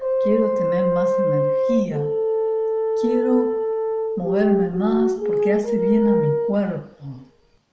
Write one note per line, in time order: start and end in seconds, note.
0.00 1.87 C5
1.91 4.23 A4
4.23 4.70 G4
4.71 5.18 F#4
5.18 5.64 G#4
5.64 6.58 A#4